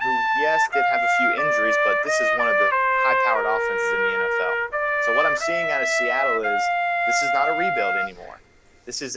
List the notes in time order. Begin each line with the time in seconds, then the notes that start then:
0.00 A5
0.72 F5
1.37 D5
2.05 D#5
2.38 D5
2.71 C5
3.34 A#4
4.72 D5
5.40 E5
6.43 F5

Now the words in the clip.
who, yes, did have a few injuries, but this is one of the high powered offenses in the NFL. So, what I'm seeing out of Seattle is this is not a rebuild anymore. This is